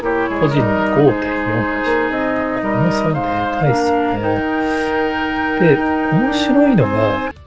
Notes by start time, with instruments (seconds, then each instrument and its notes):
0.00 bassoon A#3, clarinet E4, oboe G4, flute C#5
0.29 bassoon G#3, oboe G#4
0.49 clarinet D#4, oboe A#4, flute D#5
0.56 bassoon G3
1.04 bassoon G#3, oboe G#4, flute C5
1.84 bassoon A#3
2.10 bassoon C4, flute D#5
2.62 bassoon G3, oboe A#4
3.13 bassoon G#3, oboe C5, flute F5
3.63 bassoon A#3, clarinet D4, oboe A#4
4.19 bassoon D#3, clarinet D#4, flute G5
5.76 bassoon D#4
6.25 bassoon D4
6.77 bassoon C4, oboe C5, flute G#5